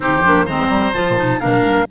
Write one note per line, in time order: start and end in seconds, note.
0.00 0.19 C4
0.00 0.22 D#4
0.00 0.45 G4
0.00 0.46 C5
0.24 0.47 A#3
0.24 0.47 D4
0.45 0.68 G#3
0.45 0.94 C4
0.45 1.39 C5
0.45 0.93 A#5
0.68 0.92 G3
0.93 1.40 F3
0.93 1.16 F4
0.93 1.40 A5
1.16 1.40 D#4
1.40 1.85 A#3
1.40 1.85 D4
1.40 1.85 A#4
1.40 1.85 F5